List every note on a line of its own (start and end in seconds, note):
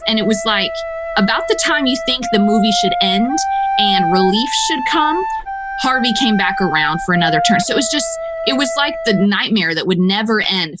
0.00 2.18 E5
2.20 3.27 F5
3.27 4.32 G5
4.32 5.41 A5
5.44 7.08 G5
7.10 7.64 F5
7.64 9.26 E5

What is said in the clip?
And it was like, about the time you think the movie should end and relief should come, Harvey came back around for another turn. So it was just, it was like the nightmare that would never end.